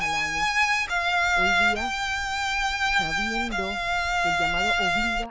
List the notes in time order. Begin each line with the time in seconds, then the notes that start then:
0.00 G#5
0.89 F5
1.75 G5
3.51 F5